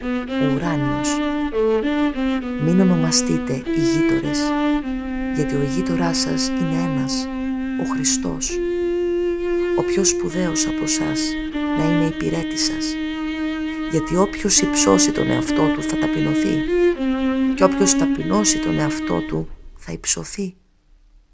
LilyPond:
\new Staff \with { instrumentName = "viola" } { \time 4/4 \tempo 4 = 99 b8 c'8 d'4. a8 d'8 c'8 | b2 e'4 d'4 | c'1~ | c'2 f'2~ |
f'4 dis'2 d'4 | dis'1 | d'4 dis'8 d'8 dis'4. f'8 | c'4 cis'4 dis'2 | }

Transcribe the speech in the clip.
ο ουράνιος. Μην ονομαστείτε οι γείτορες, γιατί ο γείτοράς σας είναι ένας, ο Χριστός ο πιο σπουδαίος από εσά να είναι υπηρέτη σας. Γιατί όποιος υψώσει τον εαυτό του θα ταπεινωθεί και όποιος ταπεινώσει τον εαυτό του θα υψωθεί.